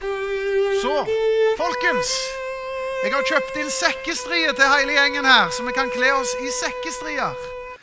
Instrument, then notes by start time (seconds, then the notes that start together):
violin
0.00 G4
1.05 A4
1.58 B4
2.06 C5
4.15 B4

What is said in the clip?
Så, folkens Jeg har kjøpt inn sekkestrie til hele gjengen her, så vi kan kle oss i sekkestrier.